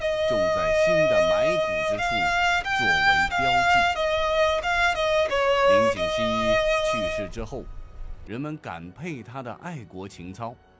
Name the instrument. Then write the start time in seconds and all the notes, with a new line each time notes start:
violin
0.00 D#5
1.98 F5
2.64 G5
3.30 F5
3.95 D#5
4.62 F5
4.95 D#5
5.29 C#5
5.96 D#5